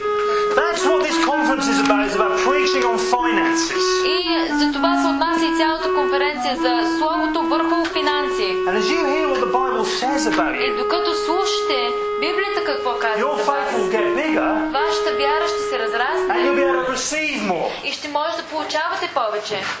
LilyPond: \new Staff \with { instrumentName = "clarinet" } { \time 4/4 \tempo 4 = 114 gis'4. fis'8 e'8 dis'8 cis'4 | fis'2 e'4 fis'4 | e'8 d'8 cis'4 e'4 fis'4 | b8 e'4 dis'8 e'4 fis'4~ |
fis'2. dis'4 | gis'1~ | gis'2 fis'8 f'8 dis'4 | gis'2~ gis'8 fis'8 f'4 | }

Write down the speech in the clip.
That's what this conference is about. It's about preaching on finances. И за това се отнася и цялата конференция за Словото върху финанси. And as you hear what the Bible says about И you, докато слушате Библията какво казва your за faith will вас, get bigger вашата вяра ще се and you'll разрасне be able to receive more. и ще може да получавате повече.